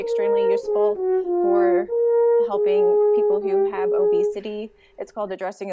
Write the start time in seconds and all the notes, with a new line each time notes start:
0.00 A#4
0.63 G#4
0.95 F#4
1.23 F4
1.88 A#4
2.49 G#4
3.41 G4
3.73 G#4